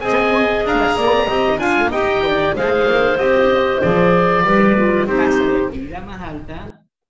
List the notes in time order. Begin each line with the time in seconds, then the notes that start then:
0.00 C4 G#4 D#5 G#5
0.64 D4 F5 A#5
0.96 A#3 D5
1.27 C4 G4 D#5
1.58 D4 F4 F5 G#5
1.89 D#4 G4 D#5 G5
2.25 D5
2.55 G#3 G#4 C5 F5
2.86 A#3
3.17 C4 G4 D#5
3.81 F3 G#4 D5
4.43 G3 G4 B4
4.77 F4
5.06 C4 D#4 G4 C5